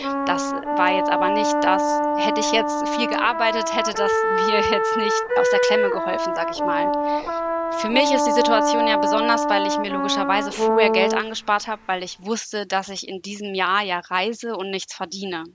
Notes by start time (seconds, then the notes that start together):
0.00 C#4
0.64 D4
3.28 E4
3.94 A4
5.29 B4
5.92 E4
6.57 D4
7.25 E4
7.91 D4
9.87 C#4
10.56 A3